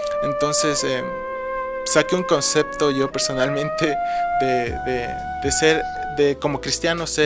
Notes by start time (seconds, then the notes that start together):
0.00 D5
0.78 C5
2.32 C#5
3.11 D#5
3.86 F5
4.69 F#5